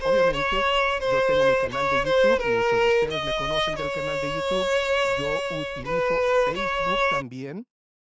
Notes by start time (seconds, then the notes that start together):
0.00 C5
0.33 C#5
0.99 C5
1.71 C#5
2.04 C5
2.38 A#4
3.10 D#5
3.76 C#5
5.85 B4
6.55 C#5